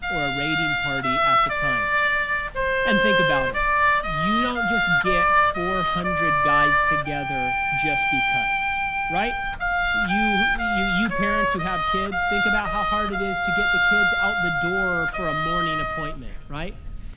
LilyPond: \new Staff \with { instrumentName = "oboe" } { \time 4/4 \tempo 4 = 119 f''2 e''4 d''4~ | d''4 c''2 d''4 | dis''4 f''4 d''4 dis''4 | d''2 g''2~ |
g''2. f''4 | g''4 f''4 cis''4 dis''4 | f''4 dis''4 f''2~ | f''2 dis''2 | }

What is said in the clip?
or a raiding party at the time. And think about it you don't just get 400 guys together just because, right? You, you, you parents who have kids, think about how hard it is to get the kids out the door for a morning appointment, right?